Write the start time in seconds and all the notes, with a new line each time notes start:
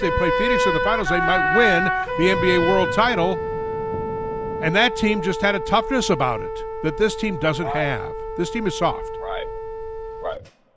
0.00 B4
1.04 F#4
2.06 B4
3.07 A4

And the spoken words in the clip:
They play Phoenix in the finals. They might win the NBA World Title. And that team just had a toughness about it that this team doesn't have. This team is soft. Right, right,